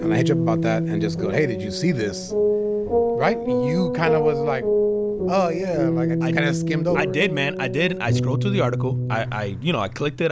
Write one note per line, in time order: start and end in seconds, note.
0.00 1.15 E3
1.17 2.29 F#3
2.29 2.86 G#3
2.89 3.45 A#3
3.45 4.02 B3
4.03 4.60 A#3
4.60 5.18 G#3
5.19 5.73 F#3
5.73 6.89 E3
6.91 8.06 F#3
8.07 9.23 B2